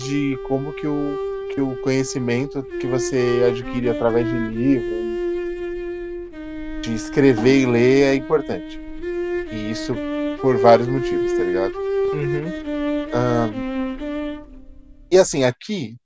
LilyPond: \new Staff \with { instrumentName = "viola" } { \time 4/4 \tempo 4 = 133 g'1~ | g'2 f'4 g'4 | c'8 d'8 e'4 f'2~ | f'2 dis'2~ |
dis'1 | f'4 dis'4 d'4 g'4 | f'2 g'4 f'8 dis'8 | d'4 dis'4 c'4 d'4 | }